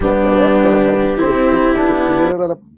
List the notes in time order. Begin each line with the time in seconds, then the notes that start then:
0.00 G3 B3 D4 G4
1.17 C4 E4
1.74 B3 D4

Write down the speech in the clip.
naquela época era mais interessante, porque primeiro era